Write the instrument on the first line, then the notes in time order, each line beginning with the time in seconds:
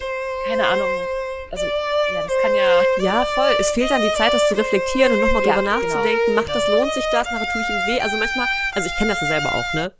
violin
0.00 C5
1.56 D5
2.28 C5
2.99 D5
3.79 D#5
4.15 D5
4.55 C5
5.69 A#4
6.47 D5
6.84 D#5
7.24 F5
7.99 G5
8.72 F5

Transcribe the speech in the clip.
keine Ahnung, also ja, das kann ja. Ja, voll. Es fehlt dann die Zeit, das zu reflektieren und nochmal ja, drüber genau, nachzudenken. Genau, Macht genau. das, lohnt sich das? Nachher tue ich ihm weh. Also manchmal, also ich kenne das ja selber auch, ne?